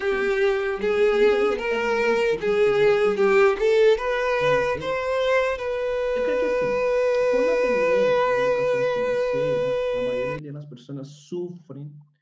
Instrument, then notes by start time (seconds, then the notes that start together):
violin
0.00 G4
0.81 G#4
1.58 A#4
2.40 G#4
3.16 G4
3.59 A4
3.97 B4
4.80 C5
5.57 B4